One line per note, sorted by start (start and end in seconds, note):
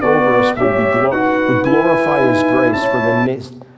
0.00 0.55 B3
0.00 0.56 F#4
0.00 0.58 B4
0.00 0.54 D5
0.55 1.11 C#4
0.55 1.12 G4
0.55 1.12 C#5
0.55 1.09 E5
1.10 1.65 D#4
1.10 1.65 F#4
1.10 2.74 B4
1.10 1.64 F#5
1.64 3.27 E4
1.64 2.19 E4
1.64 2.72 G#5
2.19 2.73 D#4
2.73 3.27 C#4
2.73 3.27 C#5
2.73 3.27 A5